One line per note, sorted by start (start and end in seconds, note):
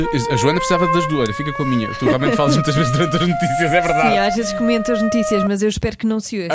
0.02 0.56 A#4
0.56 1.08 C5
1.08 2.17 C#5
2.18 3.27 D#5
3.29 4.38 F5
4.39 5.47 D#5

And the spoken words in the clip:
se. A Joana precisava das duas, olha, fica com a minha. Tu realmente falas muitas vezes durante as notícias, é verdade. Sim, às vezes comento as notícias, mas eu espero que não se ouça.